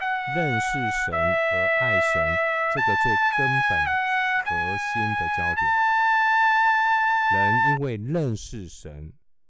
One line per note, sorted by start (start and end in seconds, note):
0.00 1.11 F#5
1.11 2.77 E5
2.77 3.32 A5
3.32 3.86 G#5
3.86 4.42 F#5
4.45 5.56 G#5
5.56 7.77 A5